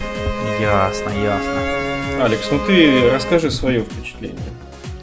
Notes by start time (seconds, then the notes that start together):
0.00 G#3 G#4 C5 D#5
1.11 C#4 C#5 F5
1.72 C#3
2.24 G#3 C5 D#5